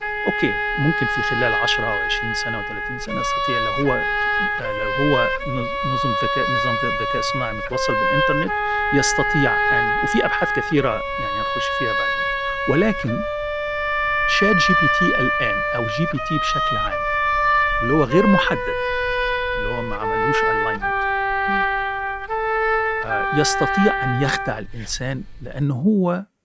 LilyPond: \new Staff \with { instrumentName = "oboe" } { \time 4/4 \tempo 4 = 78 gis'1 | cis''4 gis'4 c''4 cis''4~ | cis''2 c''4 gis'4~ | gis'2 cis''2~ |
cis''4 d''2.~ | d''4 dis''4 d''4. c''8 | b'2 a'4 g'4~ | g'4 a'4 g'2 | }